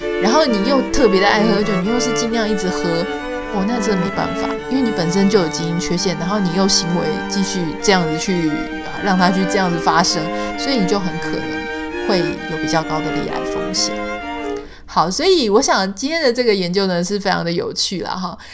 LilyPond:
<<
  \new Staff \with { instrumentName = "violin" } { \time 4/4 \tempo 4 = 131 d''2 cis''4 d''8 e''8 | f''4 fis''2. | e''2 fis''2~ | fis''4 g''2.~ |
g''4 f''4 g''8 f''8 g''4~ | g''2 f''2 | g''2 gis''4 g''4 | f''4 dis''4 f''2 | }
  \new Staff \with { instrumentName = "violin" } { \time 4/4 a'4 ais'4 a'4. cis''8 | d''4 a'2 b'4~ | b'4 a'2.~ | a'4 ais'2.~ |
ais'1 | d''4 g'4 c''4 ais'4~ | ais'1~ | ais'8 gis'8 g'4 c''4 ais'8 gis'8 | }
  \new Staff \with { instrumentName = "viola" } { \time 4/4 f'4 e'2 f'8 g'8 | a'4 d'2.~ | d'4 cis'4 d'2~ | d'1~ |
d'2 dis'2 | d'4 dis'2 d'4 | dis'2 f'4 dis'4 | d'4 dis'2 d'4 | }
  \new Staff \with { instrumentName = "cello" } { \time 4/4 d'4 g4 a8 g8 f8 e8 | d4 d'4. cis'8 b8 a8 | g4 a4 d2~ | d4 g2.~ |
g4 ais4 dis'4. d'8 | c'8 b8 c'8 ais8 gis4 ais4 | dis4 dis'4 d'4 dis'4 | ais4 c'8 ais8 gis4 ais4 | }
>>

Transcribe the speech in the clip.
然后你又特别的爱喝酒，你又是尽量一直喝。哦，那真的没办法，因为你本身就有基因缺陷，然后你又行为继续这样子去啊，让它去这样子发生，所以你就很可能会有比较高的罹癌风险。好，所以我想今天的这个研究呢是非常的有趣了哈。